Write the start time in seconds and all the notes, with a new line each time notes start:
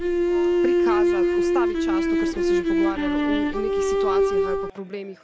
0.00 F4
1.74 E4
2.35 F4
2.64 E4
2.95 D4
3.53 G4